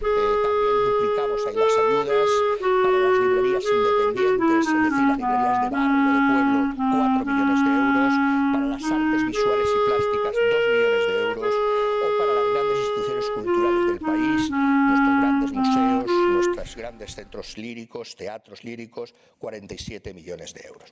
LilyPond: \new Staff \with { instrumentName = "clarinet" } { \time 4/4 \tempo 4 = 116 gis'2. a'4 | gis'4 fis'2 gis'4 | fis'8 e'8 dis'8 cis'8 b4 cis'4~ | cis'4 c'4 cis'2~ |
cis'4 dis'4 gis'2 | ais'2 gis'2~ | gis'2 f'4 dis'4 | cis'2 c'4 f'4 | }